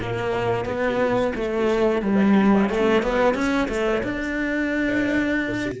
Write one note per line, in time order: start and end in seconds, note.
0.00 0.65 A#3
0.65 1.32 B3
1.35 2.02 A3
2.02 2.69 G3
2.69 3.02 A3
3.02 3.34 B3
3.34 3.67 C#4
3.68 4.02 A3
4.03 5.72 D4